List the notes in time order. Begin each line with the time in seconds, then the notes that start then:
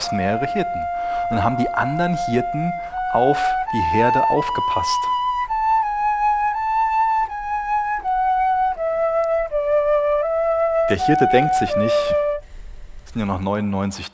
0.00 F5
2.91 F#5
3.65 A5
4.36 B5
5.48 A5
5.82 G#5
6.53 A5
7.28 G#5
8.02 F#5
8.76 E5
9.50 D5
10.22 E5
10.96 F#5
11.68 D5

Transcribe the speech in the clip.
es mehrere Hirten. Und dann haben die anderen Hirten auf die Herde aufgepasst. Der Hirte denkt sich nicht, sind ja noch 99